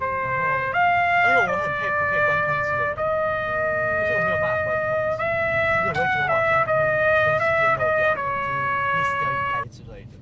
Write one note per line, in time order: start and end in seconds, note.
0.00 0.73 C5
0.73 1.47 F5
1.47 2.95 D5
2.96 5.18 D#5
5.18 5.92 E5
5.94 6.28 F#5
6.28 6.65 E5
6.66 7.39 D#5
7.39 7.76 E5
7.78 8.15 D#5
8.15 9.64 C#5